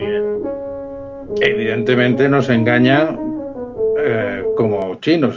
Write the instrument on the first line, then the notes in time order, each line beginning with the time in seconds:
tuba
0.00 G#3
0.43 C#4
1.28 G#3
2.11 C#4
2.53 D#4
2.92 E4
3.16 D#4
3.36 C#4
3.55 B3
3.76 A3
4.18 B3
4.40 A3
4.59 G#3